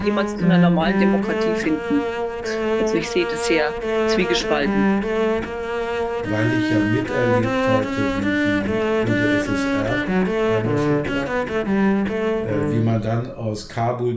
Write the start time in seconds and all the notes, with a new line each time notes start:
0.00 G#3
0.40 F3
0.83 G3
1.23 A3
1.65 A#3
2.43 A3
3.01 A#3
3.81 A3
4.20 A#3
4.41 A3
4.64 G3
5.02 A3
5.44 A#3
6.24 D#4
7.08 B3
7.43 C4
7.83 C#4
8.22 D4
8.66 A3
9.07 D4
9.45 C#4
9.88 D4
10.07 F#3
10.26 A3
10.64 D3
11.08 C#4
11.26 B3
11.48 A3
11.65 G3
12.08 A3
12.49 D3